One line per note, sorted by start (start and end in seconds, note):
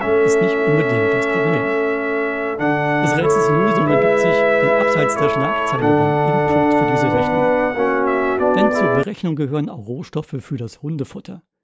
0.00 2.58 A3
0.00 2.58 C#4
0.00 3.85 A4
0.00 2.58 E5
2.58 3.20 D3
2.58 3.20 D4
2.58 3.23 F#5
3.20 3.84 A3
3.20 5.78 E4
3.20 3.87 C#5
3.85 5.14 G#3
3.85 5.15 B4
3.85 5.15 E5
5.15 5.79 A3
5.15 7.08 A4
5.15 5.80 C#5
5.79 6.44 D3
5.79 7.74 D4
5.79 8.06 F#5
6.46 7.10 D4
7.08 7.74 B3
7.08 7.72 B4
7.74 8.38 A#3
7.74 8.38 C#4
7.74 8.72 F#4
8.06 8.38 E5
8.38 9.03 B3
8.38 8.71 D4
8.38 9.03 D5
8.73 9.03 E4
8.73 9.03 G#4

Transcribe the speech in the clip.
ist nicht unbedingt das Problem. Des Rätsels Lösung ergibt sich denn abseits der Schlagzeile beim Input für diese Rechnung. Denn zur Berechnung gehören auch Rohstoffe für das Hundefutter,